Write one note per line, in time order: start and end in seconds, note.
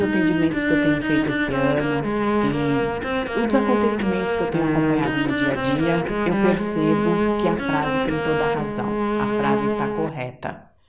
0.00 0.50 D#4
0.52 1.01 D4
1.01 1.26 D#4
1.28 1.51 D4
1.51 1.76 C4
1.79 2.03 A#3
2.03 2.51 G#3
2.51 3.02 A#3
3.03 3.26 C4
3.26 3.48 A#3
3.48 3.98 G#3
4.02 4.52 A#3
4.52 5.02 D#3
5.06 5.29 D#4
5.29 5.54 D4
5.55 5.79 C4
5.79 6.04 A#3
6.08 6.31 G#3
6.31 6.57 G3
6.57 7.58 G#3
7.59 7.83 C#4
7.83 8.08 C4
8.09 8.57 A#3
8.57 10.09 G#3